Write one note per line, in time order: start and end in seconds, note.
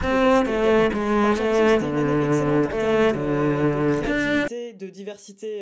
0.02 0.45 C4
0.45 0.90 A3
0.93 1.37 G#3
1.37 1.81 A3
1.81 2.70 D3
2.71 3.14 A3
3.14 4.03 D3
4.06 4.48 D4